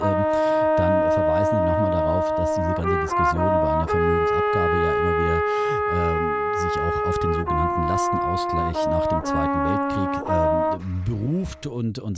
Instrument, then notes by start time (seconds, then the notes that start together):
trombone
0.00 D#4
2.83 G4
3.09 F4
3.35 D#4
3.88 G#4
7.45 F4
8.73 D#4
9.22 C#4
10.27 D#4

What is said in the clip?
ähm, dann verweisen sie nochmal darauf, dass diese ganze Diskussion über eine Vermögensabgabe ja immer wieder ähm, sich auch auf den sogenannten Lastenausgleich nach dem Zweiten Weltkrieg ähm, beruft und, und